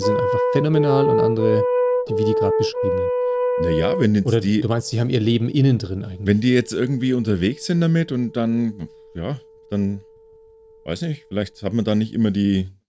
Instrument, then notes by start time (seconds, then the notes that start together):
horn
0.01 B4
0.71 A4
1.38 B4
2.07 A4
2.73 B4
4.09 A4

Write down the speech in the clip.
sind einfach phänomenal und andere, die wie die gerade beschriebenen. Naja, wenn jetzt Oder die, du meinst, die haben ihr Leben innen drin eigentlich. wenn die jetzt irgendwie unterwegs sind damit und dann, ja, dann, weiß nicht, vielleicht hat man da nicht immer die,